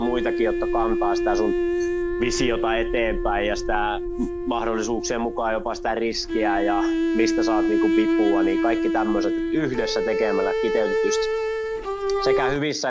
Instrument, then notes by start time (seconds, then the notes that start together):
viola
0.00 F4
6.28 E4
9.74 A4
11.84 G4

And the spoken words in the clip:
muitakin, jotka kantaa sitä sun visiota eteenpäin ja sitä mahdollisuuksien mukaan jopa sitä riskiä ja mistä saat niin kuin vipua, niin kaikki tämmöiset, että yhdessä tekemällä kiteytetysti sekä hyvissä